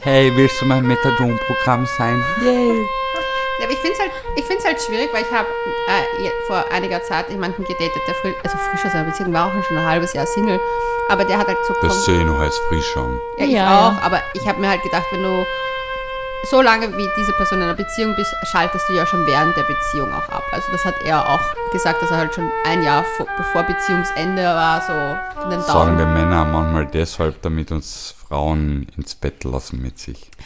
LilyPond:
\new Staff \with { instrumentName = "oboe" } { \time 4/4 \tempo 4 = 71 c''4 ais'8 c''8 cis''4 c''4~ | c''4 ais'2.~ | ais'4 c''4 g'4 c''4 | ais'1 |
cis''4 c''2. | d''4 e''4 d''2 | cis''4 d''8 ais'4 a'4 g'8~ | g'4 fis'4 d'2 | }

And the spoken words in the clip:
Hey, willst du mein Methadon-Programm sein? Yay! Ja, aber ich finde es halt, ich find's halt schwierig, weil ich habe äh, vor einiger Zeit jemanden gedatet, der frisch, also frisch aus einer Beziehung war auch schon ein halbes Jahr Single, aber der hat halt so Das kom- sehe ich noch als frisch an. ja, ich Ja, auch, ja. aber ich habe mir halt gedacht, wenn du so lange wie diese Person in einer Beziehung bist, schaltest du ja schon während der Beziehung auch ab. Also das hat er auch gesagt, dass er halt schon ein Jahr vor, bevor Beziehungsende war, so den Sagen Daumen. wir Männer manchmal deshalb, damit uns Frauen ins Bett lassen mit sich.